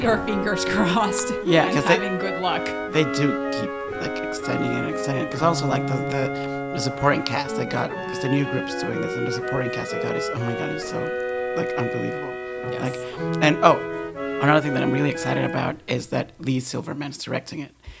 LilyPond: <<
  \new Staff \with { instrumentName = "trumpet" } { \time 4/4 \tempo 4 = 123 fis'8 gis'8 ais'4 b'4 cis''4 | dis''8 e''8 fis''4 e''4 dis''8 cis''8 | fis''4 f''4 dis''4 f''4~ | f''2.~ f''16 fis''8.~ |
fis''16 a''4 gis''4 fis''4 dis''8.~ | dis''16 e''4 fis''4 dis''4.~ dis''16~ | dis''2. b'4~ | b'4 e''4 fis''4 gis''4 | }
  \new Staff \with { instrumentName = "clarinet" } { \time 4/4 cis'4 fis'4 gis'4 fis'4~ | fis'4 gis'2.~ | gis'1~ | gis'2.~ gis'16 a'8 b'16~ |
b'16 cis''4. b'8 ais'4 b'8.~ | b'4~ b'16 cis''4 b'4.~ b'16~ | b'2. gis'4~ | gis'4 cis''4 b'2 | }
  \new Staff \with { instrumentName = "horn" } { \time 4/4 ais8 b8 cis'4 b4 cis'4 | b8 cis'8 dis'4 cis'2 | dis'4 cis'4 c'4 cis'4~ | cis'1~ |
cis'16 fis'4. f'8 fis'4.~ fis'16~ | fis'16 gis'4 fis'2~ fis'8.~ | fis'2. e'4~ | e'4 gis'4 fis'4 e'4 | }
  \new Staff \with { instrumentName = "double bass" } { \time 4/4 fis2 gis4 ais4 | b4 c'4 cis'2 | c'4 cis'4 gis4 cis4~ | cis2~ cis16 cis'4 a8 gis16~ |
gis16 fis4 cis'4 fis4 b8.~ | b16 ais8 gis8 ais4 b4.~ b16~ | b2 b,4 e4 | e'8 dis'8 cis'4 dis'4 e'4 | }
>>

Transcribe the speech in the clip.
your fingers crossed. Yeah, and 'cause they- having good luck. They do keep like extending and extending it because also like the the the supporting cast they got because the new group's doing this and the supporting cast they got is oh my god it's so like unbelievable. Yes. Like, and oh, another thing that I'm really excited about is that Leigh Silverman's directing it,